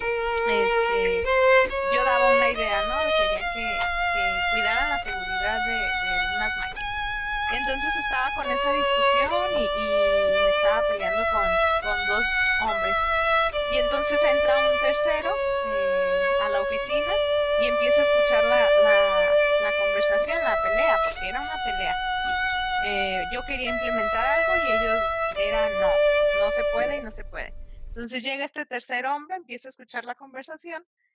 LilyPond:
\new Staff \with { instrumentName = "violin" } { \time 4/4 \tempo 4 = 71 ais'4. c''8 cis''4 dis''4 | f''2 fis''2 | gis''2 cis''4 d''4~ | d''4 e''4 fis''4 e''4 |
d''2 cis''2 | d''1 | e''4 fis''2. | e''2 d''2 | }